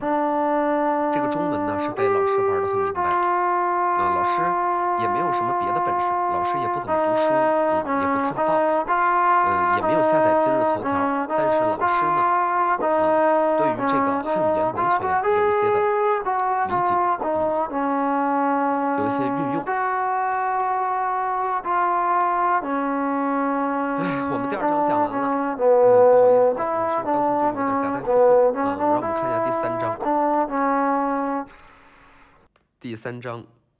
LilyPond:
\new Staff \with { instrumentName = "trombone" } { \time 4/4 \tempo 4 = 61 d'2 g'4 f'4~ | f'2. dis'4 | cis'8 dis'8 f'4 dis'4 cis'8 dis'8 | f'4 dis'4 cis'8 dis'8 f'16 fis'16 gis'8~ |
gis'8 fis'8 f'8 dis'8 cis'2 | fis'2 f'4 cis'4~ | cis'4 d'8 cis'8 b4 e'8 d'8 | cis'8 b8 cis'16 d'16 e'4 d'8 cis'4 | }